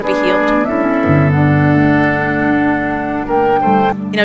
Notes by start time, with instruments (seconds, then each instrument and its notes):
0.00 bassoon B3, clarinet D4, oboe G#4, flute D5
0.65 bassoon C#4, clarinet E4, oboe A4, flute E5
1.30 clarinet D4, bassoon D4, flute F#5
3.26 bassoon A#3, oboe A#4, flute G5
3.60 bassoon A3, oboe C5